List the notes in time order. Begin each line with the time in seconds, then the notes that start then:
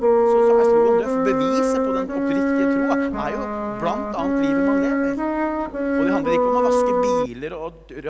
0.00 A#3
1.03 C4
2.07 C#4
3.12 G#3
4.16 C#4
5.16 D#4
5.72 C#4
6.22 B3